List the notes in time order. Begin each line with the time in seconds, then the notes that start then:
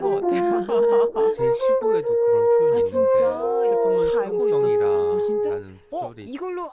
0.00 G4
0.22 F4
0.68 A#4
1.14 A4
1.37 A#4
1.59 C5
1.81 A4
2.03 A#4
2.92 C5
3.40 A#4
4.28 G#4